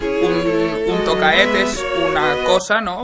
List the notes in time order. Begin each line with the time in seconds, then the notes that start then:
0.00 C#4 E4 G#4 C#5
0.23 B3
0.44 A3 A4
0.87 G#3 F#4 D#5
1.12 F#3
1.29 G#3 B3 B4 E5
1.74 A#3 F#4 C#5
2.18 B3 B4 D#5